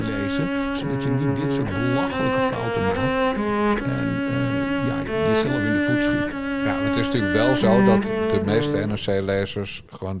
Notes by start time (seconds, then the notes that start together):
0.00 C#4
0.81 C#3
1.70 C#4
2.10 C4
2.53 A#3
2.95 C4
3.35 G#3
3.79 C#4
5.07 A3
5.45 D4
6.31 C#4
7.18 D4
7.60 G3
8.03 A3
8.44 D3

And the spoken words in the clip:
lezen, zodat je niet dit soort belachelijke fouten maakt en uh, ja, jezelf in de voet schiet. Ja, het is natuurlijk wel zo dat de meeste NRC-lezers gewoon